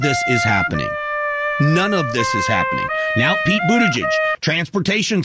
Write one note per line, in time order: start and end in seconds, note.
0.00 0.73 F5
0.73 2.17 D5
2.17 2.88 C5
2.88 3.58 D#5
3.58 3.94 F5
4.01 4.35 D#5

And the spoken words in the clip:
this is happening. None of this is happening. Now, Pete Buttigieg, transportation